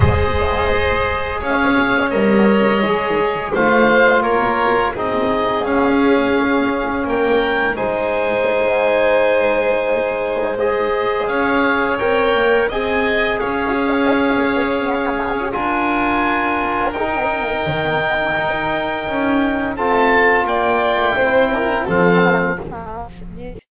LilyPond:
<<
  \new Staff \with { instrumentName = "oboe" } { \time 4/4 \tempo 4 = 85 dis''2 f''4 dis''4~ | dis''4 f''4 cis''4 dis''4 | f''2 g''4 gis''4~ | gis''2. dis''4 |
f''4 g''4 gis''4 f''4~ | f''2 gis''2 | g''1 | a''4 g''2 f''4 | }
  \new Staff \with { instrumentName = "violin" } { \time 4/4 c''2 cis''2~ | cis''4 c''4 ais'4 gis'4~ | gis'2 ais'4 c''4~ | c''1 |
cis''2 dis''4 cis''4~ | cis''2 ais'2~ | ais'1 | a'4 d''4 c''8 ais'8 a'4 | }
  \new Staff \with { instrumentName = "trombone" } { \time 4/4 gis'2. ais'4 | gis'4 f'2 dis'4 | cis'2. dis'4~ | dis'2. gis'4~ |
gis'4 ais'4 gis'2~ | gis'2 f'2 | dis'1 | f'2 e'4 c'4 | }
  \new Staff \with { instrumentName = "double bass" } { \time 4/4 gis2 cis'4 g4 | gis4 a4 ais4 c'4 | cis'2 ais4 gis4~ | gis1 |
cis'4 c'8 ais8 c'4 cis'4~ | cis'2 d'2 | dis'4 dis4 dis'4 cis'4 | c'4 ais4 c'4 f4 | }
>>